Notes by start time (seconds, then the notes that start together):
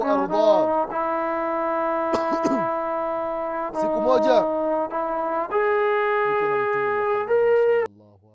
0.00 C#4
0.28 D#4
0.90 E4
3.73 D#4
4.90 E4
5.51 G#4
7.27 A#4